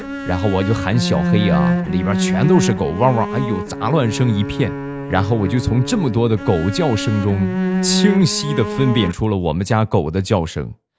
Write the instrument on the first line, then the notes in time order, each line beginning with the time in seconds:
cello
0.00 C#4
0.93 F3
1.86 F#3
2.76 G#3
3.66 C#3
6.37 C#4
7.30 F#3
8.20 G#3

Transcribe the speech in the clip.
然后我就喊小黑啊，里边全都是狗，汪汪，哎呦，杂乱声一片。然后我就从这么多的狗叫声中，清晰的分辨出了我们家狗的叫声，